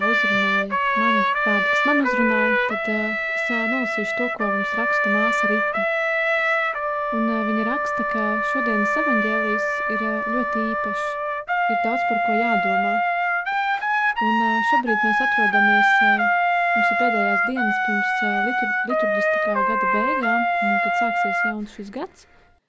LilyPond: \new Staff \with { instrumentName = "trumpet" } { \time 4/4 \tempo 4 = 89 d''4 cis''4 d''4 b'4 | e''2~ e''8 d''4.~ | d''8 e''4. d''2~ | d''1~ |
d''4 f''2. | g''8 gis''8 ais''4 gis''4 g''4 | f''2 fis''2 | dis''4 c''4 f''2 | }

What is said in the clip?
uzrunāja mani vārdi, kas man uzrunāja, tad uh, es uh, nolasīšu to, ko mums raksta māsa Rita. Un uh, viņa raksta, ka šodienas evaņģēlijs ir uh, ļoti īpašs, ir daudz par ko jādomā. Un uh, šobrīd mēs atrodamies, uh, mums ir pēdējās dienas pirms uh, litur, liturģiskā gada beigām, un kad sāksies jauns šis gads,